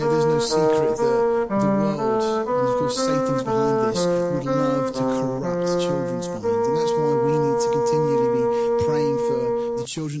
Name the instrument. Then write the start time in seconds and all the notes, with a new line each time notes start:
bassoon
0.00 A#3
0.48 D#3
0.96 A#3
1.49 G3
1.96 A3
2.45 B3
2.95 C4
3.44 A3
3.93 F3
4.45 C4
4.92 C3
5.41 F3
6.42 A#3